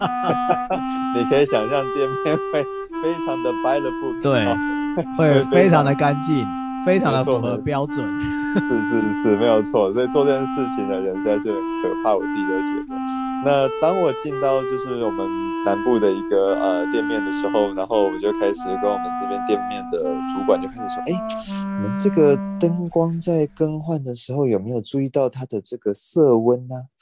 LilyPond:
\new Staff \with { instrumentName = "clarinet" } { \time 4/4 \tempo 4 = 84 b4 c'4 g'2 | e'2 d'4 c'4~ | c'2. d'4~ | d'2 c'4. d'8 |
e'4 d'4 c'4 a'4 | g'4 e'2 d'4~ | d'4 dis'8 e'8 b2 | c'4 b8 a8 g2 | }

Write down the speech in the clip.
你可以想象店面会 非常的 by the book，对，啊、会非常的干净。非常的符合标准，是是是，没有错。所以做这件事情的人实在是很可怕，我自己都觉得。那当我进到就是我们南部的一个呃店面的时候，然后我就开始跟我们这边店面的主管就开始说：“哎，你们这个灯光在更换的时候有没有注意到它的这个色温呢？”